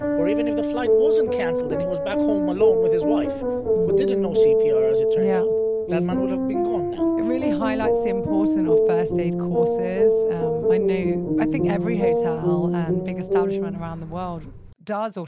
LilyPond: \new Staff \with { instrumentName = "tuba" } { \time 4/4 \tempo 4 = 140 d'2 a4 b4 | cis'4 d'4 a4 d'8 cis'8 | b8 a8 g4 a2~ | a4.~ a16 f8 c'4 f'8.~ |
f'16 e'4 d'8 c'8 ais4 dis'8.~ | dis'16 a4 f4 ais4 a8.~ | a16 ais8 a8 g8 f8 dis8. f4 | ais4 f4 fis4 g4 | }